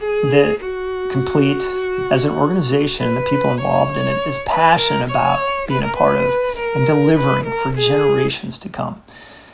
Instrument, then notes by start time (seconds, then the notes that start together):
violin
0.00 G#4
0.61 F#4
2.98 B4
3.57 C#5
4.50 B4
4.75 A#4
5.08 C#5
5.69 B4
5.81 A#4
5.95 B4
6.55 A#4
7.14 B4
7.43 A#4
7.76 G#4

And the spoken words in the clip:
that Complete as an organization, and the people involved in it, is passionate about being a part of and delivering for generations to come.